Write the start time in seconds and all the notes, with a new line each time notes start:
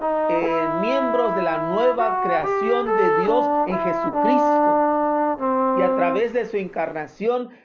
0.00 D#4
0.44 E4
1.98 F#4
2.43 G4
2.85 A4
3.26 D4
3.71 E4
4.12 D4
5.38 C4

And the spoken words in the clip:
eh, miembros de la nueva creación de Dios en Jesucristo. Y a través de su encarnación